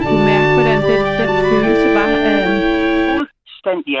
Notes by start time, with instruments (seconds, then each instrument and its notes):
0.00 tuba D3, viola F#4, clarinet D5, oboe A5
0.80 tuba G3, viola G4, oboe B5
1.05 oboe G5
1.23 viola F#4, oboe A5
1.43 oboe B5
1.61 tuba A3, viola E4, oboe G5
2.04 viola D4
2.42 viola E4, clarinet C#5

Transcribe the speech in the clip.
kunne mærke, hvordan den, den følelse var. Øhm, Fuldstændig,